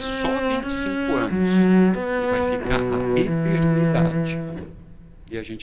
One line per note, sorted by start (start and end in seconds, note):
0.00 0.63 C4
0.63 1.28 C#4
1.30 1.94 F#3
1.94 2.59 B3
2.64 3.26 B2
3.26 4.56 E3